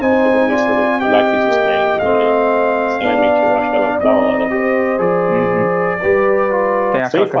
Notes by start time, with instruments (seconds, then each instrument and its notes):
0.00 tuba C4, trombone D#4, horn C5, trumpet G#5
0.49 trombone F4, horn D5
1.00 trombone G4, horn D#5, trumpet G5
1.48 tuba A#3
1.99 tuba A3, trombone C4, trumpet F5
3.00 tuba B3, trombone D4, horn D5
4.00 tuba C4, trombone D#4, trumpet D#5
4.50 trombone G4, horn C5
4.97 tuba F3, trombone G#4, trumpet D5
6.01 tuba G3, trombone G4, horn B4
6.50 trombone F4